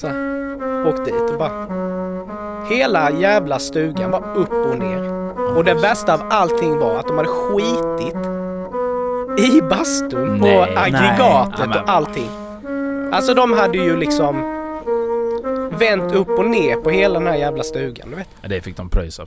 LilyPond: \new Staff \with { instrumentName = "bassoon" } { \time 4/4 \tempo 4 = 107 cis'4 c'4 ais8 gis8 fis4 | gis4 cis2 fis8 gis8 | ais8 fis4 b8 ais8 gis4 ais8~ | ais8 b4 e4 fis4 b8~ |
b8 c'4 cis'8 c'8 ais8 gis8 g8~ | g8 gis2 cis'4 c'8 | ais8 c'8 d'8 dis'4 ais4 c'8 | gis8 f8 ais4 dis2 | }